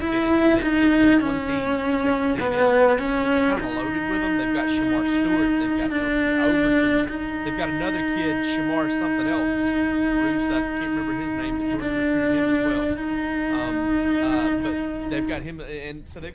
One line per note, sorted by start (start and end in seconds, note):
0.00 0.59 E4
0.61 1.20 D#4
1.20 2.38 C#4
2.39 2.98 B3
2.98 3.57 C#4
3.59 5.90 D#4
5.90 7.07 D4
7.08 11.79 D#4
11.81 12.97 D4
12.97 15.32 D#4